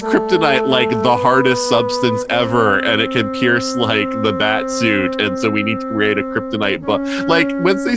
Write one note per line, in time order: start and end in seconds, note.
0.00 1.11 A3
1.11 2.24 B3
2.27 6.80 C4
6.80 7.93 C#4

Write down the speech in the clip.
kryptonite like the hardest substance ever and it can pierce like the bat suit? And so we need to create a kryptonite but like once they